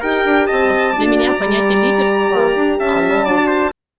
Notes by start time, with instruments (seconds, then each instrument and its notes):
0.00 bassoon D#4, horn G4, trumpet A#4, violin G5
0.24 bassoon D4
0.46 bassoon C4, trumpet D#5, violin A5
0.92 bassoon D4, horn F#4, trumpet D5
1.17 violin A#5
1.39 bassoon G3, horn G4
2.33 bassoon A#3
2.55 bassoon D4
2.79 bassoon C#4, trumpet E5, violin A5
3.24 bassoon D4, horn F#4, trumpet D5
3.47 trumpet C5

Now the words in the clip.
Вот для меня понятие лидерства, оно